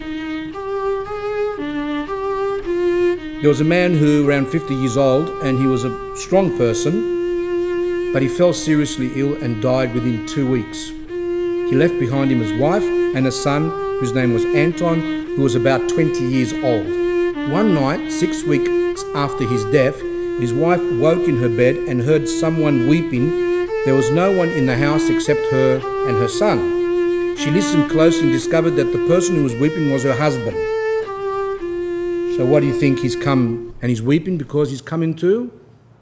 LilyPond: \new Staff \with { instrumentName = "viola" } { \time 4/4 \tempo 4 = 57 dis'8 g'8 gis'8 d'8 g'8 f'8 dis'4 | g'2 f'2 | dis'2~ dis'8 f'4 dis'8 | f'8 g'4 f'8 dis'8 f'4 dis'8 |
f'8 d'8 dis'8 f'8 g'4 f'4~ | f'4 e'4 f'8 a'8 ais'8 e'8 | a'8 g'8 f'4 d'8 e'8 f'4 | ais'4 a'8 g'8 f'2 | }